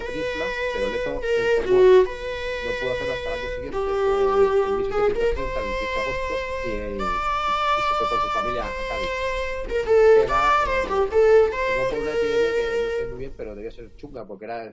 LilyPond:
\new Staff \with { instrumentName = "viola" } { \time 4/4 \tempo 4 = 146 b'2. ais'4 | fis'4 b'2.~ | b'4 g'2. | gis'8 ais'8 c''2.~ |
c''4 d''2.~ | d''4 c''2~ c''8 ais'8 | a'4 d''4 c''8 g'8 a'4 | c''4 ais'2. | }